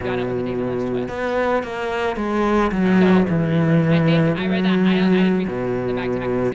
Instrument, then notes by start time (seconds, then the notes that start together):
cello
0.00 B2
1.08 B3
1.63 A#3
2.16 G#3
2.71 F#3
3.29 E3
4.36 F#3
5.47 B2